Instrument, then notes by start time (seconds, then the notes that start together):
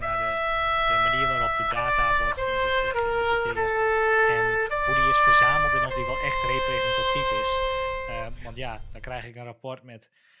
oboe
0.00 E5
1.75 D5
2.37 C5
2.94 A#4
3.56 A4
4.70 D5
5.89 C5